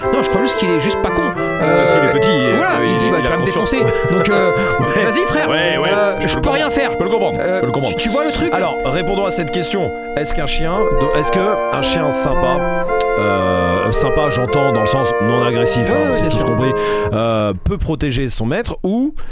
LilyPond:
<<
  \new Staff \with { instrumentName = "trumpet" } { \time 4/4 \tempo 4 = 112 c''2 d''8 e''8 f''4 | e''4 d''2 e''4 | f''4 d''4 g''2 | f''1~ |
f''1~ | f''8 ais''8 g''2 a''8 g''8 | f''4 d''4 dis''4 f''8 dis''8 | d''4 dis''4. cis''8 c''4 | }
  \new Staff \with { instrumentName = "horn" } { \time 4/4 g'4 a'4. cis''8 d''4 | cis''4 a'4 ais'2 | c''4 ais'2.~ | ais'1~ |
ais'1 | c''4 d''4 c''2~ | c''4 ais'2 c''4 | ais'2 gis'8 g'8 gis'4 | }
  \new Staff \with { instrumentName = "trombone" } { \time 4/4 e'2 f'8 g'8 a'4~ | a'8 g'8 f'2 g'4 | f'2 dis'2 | d'1~ |
d'1 | f'2 e'4 f'8 e'8 | f'2 g'4 f'4~ | f'4 ais4 dis'2 | }
  \new Staff \with { instrumentName = "tuba" } { \time 4/4 c'8 b8 a8 g8 f8 e8 d8 g8 | a4 d'8 c'8 ais4 a8 g8 | a4 ais4 dis8 f8 g8 dis8 | ais1~ |
ais1 | a4 ais4 c'4 f4 | a4 ais4 a8 g8 a4 | ais8 gis8 g8 f8 dis4 gis4 | }
>>